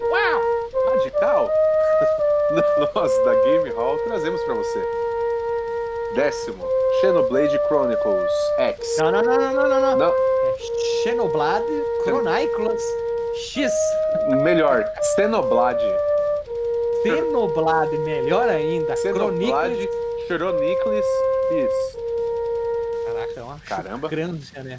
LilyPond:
\new Staff \with { instrumentName = "horn" } { \time 4/4 \tempo 4 = 82 ais'4 c''8 d''8 dis''4 d''4 | c''4 ais'2.~ | ais'4 c''4 d''2 | ais'4 c''4. ais'4.~ |
ais'2~ ais'8 dis''4.~ | dis''8 d''8 c''8 d''4 ais'4.~ | ais'1 | c''2 ais'2 | }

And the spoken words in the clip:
Uau! Radical? Nós, da Game Hall, trazemos para você. Décimo, Xenoblade Chronicles X. Não, não, não, não, não, não, não. Não, É Xenoblade Chronicles X. melhor, Xenoblade. Xenoblade, melhor ainda. Xenoblade Chronicles. Caraca, é uma Caramba. chucrância, né?